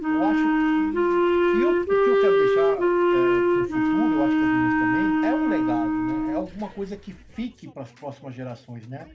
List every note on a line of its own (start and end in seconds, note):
0.00 0.92 D#4
0.92 1.85 F4
1.86 2.77 G4
2.77 3.68 F4
3.68 6.45 D#4